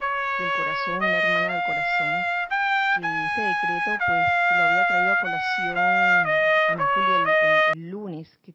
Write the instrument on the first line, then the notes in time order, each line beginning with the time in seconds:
trumpet
0.00 C#5
1.00 D#5
1.49 F5
2.50 G5
3.02 G#5
3.99 F5
5.24 F#5
5.75 F5
6.25 D#5
6.78 C#5
7.25 D#5